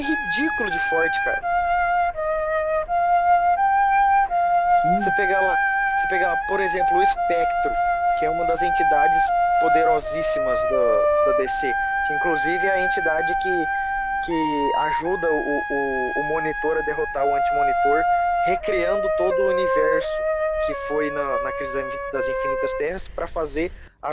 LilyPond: \new Staff \with { instrumentName = "flute" } { \time 4/4 \tempo 4 = 84 gis''4 g''4 f''4 dis''4 | f''4 g''4 f''4 g''4~ | g''4 gis''8 g''8 f''2 | g''4 f''4 dis''4 d''4 |
g''1 | ais''4 gis''2. | f''2 dis''4 c''4 | dis''4 cis''2 c''4 | }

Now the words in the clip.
ridículo de forte, cara. Sim. Você pegar lá, você pegar lá, por exemplo, o Espectro, que é uma das entidades poderosíssimas da, da DC, que inclusive é a entidade que que ajuda o, o, o monitor a derrotar o anti-monitor, recriando todo o universo que foi na, na crise das infinitas terras para fazer a